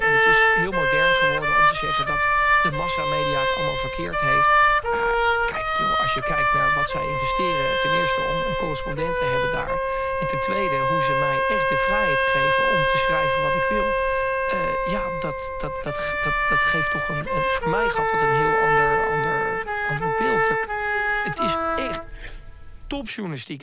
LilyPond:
\new Staff \with { instrumentName = "oboe" } { \time 4/4 \tempo 4 = 87 a'4 c''4 d''8 dis''8 d''4 | c''2 d''4 ais'4 | dis''4 d''4 c''2~ | c''4 b'4 c''2~ |
c''1~ | c''2. d''4~ | d''4 c''8 ais'8 a'2~ | a'8 gis'8 a'4 gis'4 e'4 | }